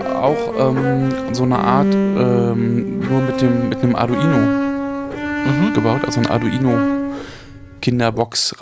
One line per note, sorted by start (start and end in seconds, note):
0.00 0.26 C4
0.28 0.51 A#3
0.51 0.77 A3
0.79 1.00 B3
1.00 1.52 C4
1.52 3.06 G3
3.07 4.09 C4
4.09 5.11 C#4
5.14 6.65 D4
6.65 7.16 C#4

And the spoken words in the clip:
auch ähm, so eine Art, ähm, nur mit dem, mit einem Arduino mhm. gebaut, also ein Arduino Kinderbox